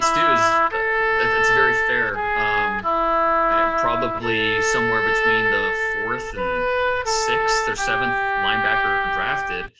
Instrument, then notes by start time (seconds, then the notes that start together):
oboe
0.00 E4
0.70 A4
2.14 G#4
2.82 E4
4.21 A4
6.36 B4
7.05 A4
7.76 G4